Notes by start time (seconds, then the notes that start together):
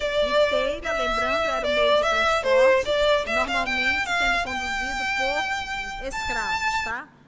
0.00 D5
0.83 E5
1.63 D5
2.02 E5
2.43 C5
2.85 D5
3.26 E5
3.47 F5
3.65 G5
4.06 F5
4.45 G5
6.12 A5